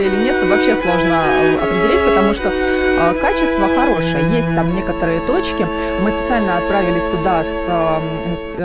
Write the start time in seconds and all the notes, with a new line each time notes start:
0.00 D#4 F#4 B4 F#5
0.81 E4 G#5
1.20 D#4 F#4
1.56 C#4 G#4 C#5 E5
2.35 D#4 F#4 B4 F#5
3.13 E4 G#5
3.92 E3
4.68 A3 C#5 A5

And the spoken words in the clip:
или нет, то вообще сложно э, определить, потому что качество хорошее, есть там некоторые точки, мы специально отправились туда с, с,